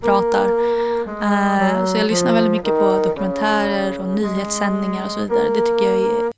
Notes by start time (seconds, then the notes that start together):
0.01 A#3
1.05 G#3
1.58 F#3
2.09 F3
2.63 D#3
3.15 C#3
4.21 G#3
5.29 A#3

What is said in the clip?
pratar. så jag lyssnar väldigt mycket på dokumentärer och nyhetssändningar och så vidare. Det tycker jag är